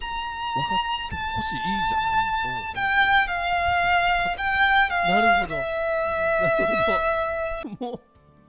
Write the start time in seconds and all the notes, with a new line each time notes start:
0.00 A#5
1.10 A5
2.74 G5
3.27 F5
4.37 G5
4.89 F5
5.49 E5